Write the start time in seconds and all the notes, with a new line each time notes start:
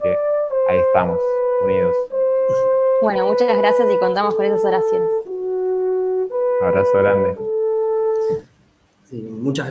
0.00 D5
0.50 C5
1.03 B4
2.11 C5
3.12 B4
4.20 A4
5.25 F#4
6.30 B4
7.36 A4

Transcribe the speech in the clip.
que ahí estamos, unidos. Bueno, muchas gracias y contamos con esas oraciones. Abrazo grande muchas